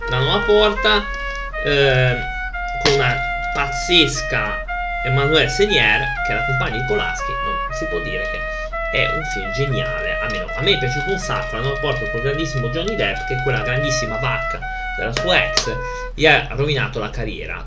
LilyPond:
\new Staff \with { instrumentName = "trumpet" } { \time 4/4 \tempo 4 = 119 ais'4. c''8 cis''4 dis''8 fis''8~ | fis''4 f''2.~ | f''16 dis''4 f''4. fis''8 gis''8.~ | gis''16 f''4 fis''4 cis''4 dis''8.~ |
dis''4~ dis''16 e''4 fis''8 e''8 dis''8.~ | dis''8. e''8 fis''4 dis''4.~ dis''16~ | dis''4. e''8 fis''4 dis''4 | e''4 fis''4 dis''4 b'4 | }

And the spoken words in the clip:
La nona porta. Ehm, con una pazzesca Emanuele Senier, che è la compagna di Polaschi, non si può dire che è un film geniale. Almeno a me è piaciuto un sacco. L'hanno portato col grandissimo Johnny Depp, che quella grandissima vacca della sua ex, gli ha rovinato la carriera.